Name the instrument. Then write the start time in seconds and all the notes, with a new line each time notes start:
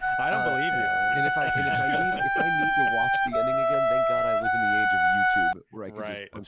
clarinet
0.00 F#5
2.17 G5
3.31 E5
4.42 F#5